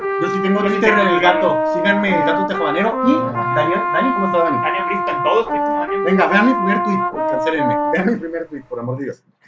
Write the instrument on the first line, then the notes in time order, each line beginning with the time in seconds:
trombone
0.00 G4
0.86 F4
1.23 D#4
2.09 D4
2.53 G4
2.91 C4
3.34 F4
5.48 D4
5.87 G4
6.29 F4
7.15 D#4
7.56 D4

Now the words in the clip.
Yo sí tengo Yo sí Twitter tengo en el Twitter, gato. Síganme, el gato tejabanero. Y Ah. Dani, Dani, ¿cómo está Dani? Daniel Brista, en todo estoy como Daniel. Venga, vean mi primer tweet y cancelenme. Vean mi primer tweet, por amor de Dios.